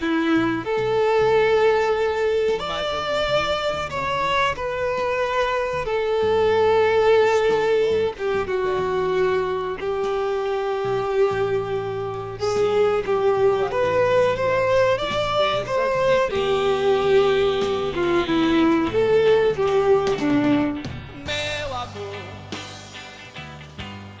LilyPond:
\new Staff \with { instrumentName = "violin" } { \time 4/4 \tempo 4 = 92 e'4 a'2. | d''2 cis''4 b'4~ | b'4 a'2.~ | a'8 g'8 fis'2 g'4~ |
g'2. gis'4 | g'4 b'4 c''4 d''4 | c''4 g'2~ g'8 f'8 | e'4 a'4 g'4 d'4 | }